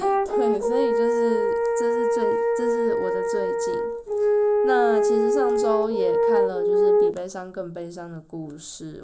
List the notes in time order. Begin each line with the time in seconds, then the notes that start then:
0.00 G4
0.29 G#4
0.61 A#4
4.07 G#4
5.90 A#4
6.51 G#4